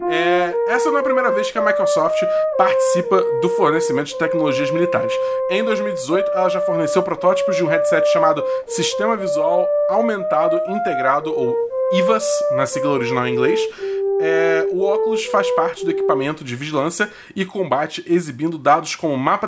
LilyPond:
\new Staff \with { instrumentName = "horn" } { \time 4/4 \tempo 4 = 118 f'4 ais'4 c''4 d''4 | dis''4 c''4 ais'2 | c''1 | d''2 cis''4 d''4~ |
d''8 c''8 ais'8 c''8 d''2 | dis''4 f''4 ais'4 c''4 | d''4 c''8 ais'8 a'4 g'4~ | g'4 a'4 b'4 g'4 | }